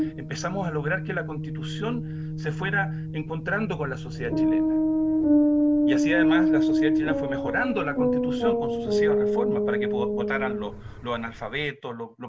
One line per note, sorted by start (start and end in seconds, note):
0.00 4.31 D#3
4.31 5.22 D#4
5.22 6.09 D4
6.09 7.00 D#4
7.05 7.96 C#4
7.96 8.40 B3
8.40 8.85 A#3
8.85 10.67 G#3